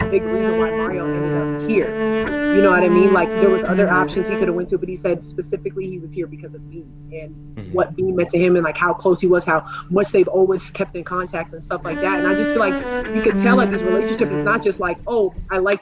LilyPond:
\new Staff \with { instrumentName = "cello" } { \time 4/4 \tempo 4 = 131 a2 d2 | a4 d'4 gis4 a4 | fis8 d8 a4 d2~ | d1~ |
d1~ | d1~ | d2 d'4. cis'8 | b8 a8 g4 a4 d4 | }